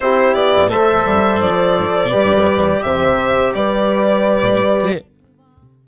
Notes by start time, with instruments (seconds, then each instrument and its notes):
0.00 bassoon C4, trombone E4, horn G4, violin C5
0.34 bassoon B3, violin D5
0.68 bassoon A3, trombone A4, horn C5, violin E5
1.04 bassoon G3
1.40 bassoon F3, violin D5
2.08 bassoon G3, trombone G4, horn B4
2.82 bassoon C3, horn C5, violin E5
3.54 bassoon G3, horn B4, violin D5